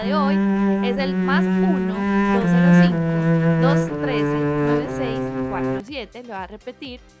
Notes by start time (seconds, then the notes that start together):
0.01 G3
0.97 F#3
1.93 G3
2.42 F3
2.90 E3
3.88 D3
4.83 C3